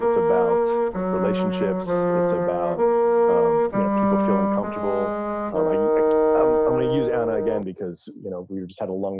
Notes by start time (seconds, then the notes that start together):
0.00 A#3
0.93 F#3
1.85 F3
2.77 A#3
3.71 G3
4.61 G#3
5.52 D#3